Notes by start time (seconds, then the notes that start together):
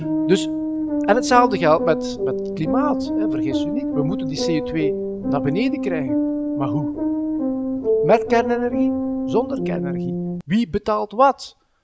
0.00 D#4
0.87 D4
1.32 C4
1.77 B3
2.17 G3
2.64 C4
3.05 D#4
3.50 D4
3.92 C4
4.37 B3
4.78 G3
5.23 C4
6.06 D4
6.96 D#4
7.38 C4
7.83 A3
8.26 B3
8.70 C4
9.57 F3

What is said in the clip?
Dus en hetzelfde geldt met, met klimaat. Hè. Vergis u niet, we moeten die CO2 naar beneden krijgen. Maar hoe? Met kernenergie? Zonder kernenergie? Wie betaalt wat?